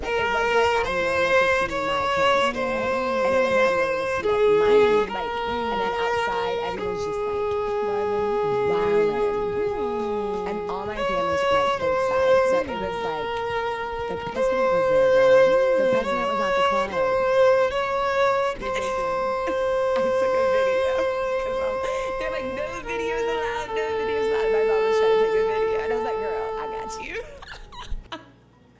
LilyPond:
\new Staff \with { instrumentName = "violin" } { \time 4/4 \tempo 4 = 71 ais'4 c''4 cis''4 c''4~ | c''4 gis'4 ais'2 | gis'1~ | gis'4 cis''4 c''4 ais'4~ |
ais'4 c''2 cis''4 | c''4 cis''4 c''2~ | c''2. ais'4 | a'1 | }